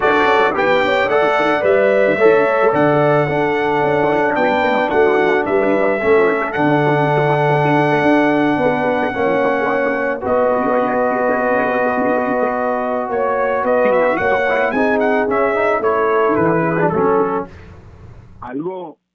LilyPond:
<<
  \new Staff \with { instrumentName = "trumpet" } { \time 4/4 \tempo 4 = 110 d''4 g''4 fis''4 e''4~ | e''4 fis''2. | g''4 fis''4 e''2 | fis''1~ |
fis''2~ fis''8. dis''4~ dis''16~ | dis''1 | cis''4 dis''8 e''8 fis''4 gis''8 fis''8 | e''4 cis''4 b'4 a'4 | }
  \new Staff \with { instrumentName = "horn" } { \time 4/4 a'4 b'8 cis''8 d''2 | cis''4 d''4 a'2 | b'4 fis'4 b'4 a'4~ | a'2.~ a'8. b'16~ |
b'8. cis''2 b'4~ b'16~ | b'1 | cis''4 b'4 cis''4 gis'4~ | gis'4 a'4. gis'8 a'4 | }
  \new Staff \with { instrumentName = "trombone" } { \time 4/4 fis'4 g'4 a'4 b'4 | a'2 d'2~ | d'2. cis'4 | d'1~ |
d'8. cis'2 fis'4~ fis'16~ | fis'1~ | fis'2~ fis'8 e'8 dis'4 | cis'8 dis'8 e'4.~ e'16 d'16 cis'4 | }
  \new Staff \with { instrumentName = "tuba" } { \time 4/4 d'8 cis'8 b4 a4 g4 | a4 d4 d'4 cis'4 | b4 a4 g4 a4 | d2~ d8. d'4 b16~ |
b8. ais2 b4~ b16~ | b1 | ais4 b4 ais4 c'4 | cis'4 a4 e4 fis4 | }
>>